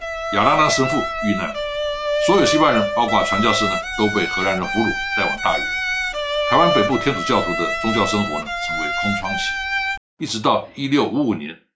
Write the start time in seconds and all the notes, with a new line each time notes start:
0.00 E5
1.54 D5
3.08 E5
3.83 F#5
4.63 G5
5.37 F#5
6.13 D5
6.91 E5
8.45 F5
9.24 G5